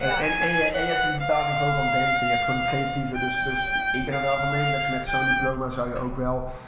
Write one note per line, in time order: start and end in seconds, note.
0.00 0.22 F#5
0.22 0.70 G#5
0.73 1.19 F#5
1.19 3.13 F5
3.13 4.10 G5
4.11 5.05 F5
5.05 5.54 G5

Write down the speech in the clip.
En, Ja. en, en, je, en je hebt een bepaald niveau van denken. Je hebt gewoon een creatieve. Dus, dus ik ben er wel van mening dat je met zo'n diploma zou je ook wel